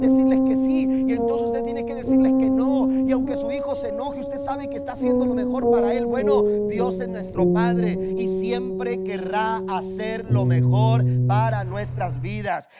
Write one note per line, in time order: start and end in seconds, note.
0.00 1.16 C4
1.16 2.04 A#3
2.06 3.24 C4
3.24 5.01 C#4
5.01 5.59 B3
5.61 6.18 A#3
6.18 6.75 G#3
6.75 7.34 F#3
7.36 7.92 F3
7.92 10.27 F#3
10.29 11.47 B2